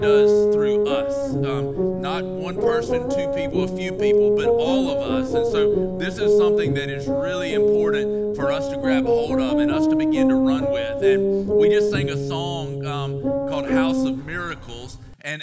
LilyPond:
\new Staff \with { instrumentName = "tuba" } { \time 4/4 \tempo 4 = 136 gis2 cis'4 cis4 | fis4.~ fis16 gis16 ais8 b8 cis'4 | fis4 gis4 ais8 c'8 cis'8 c'8 | ais8 gis8 fis4 gis4 cis4 |
cis'4 gis2 cis'4 | c'8 ais8 c'8 d'8 dis'4 c'4 | cis'4 g4 gis4 cis4~ | cis2 cis'4 c'4 | }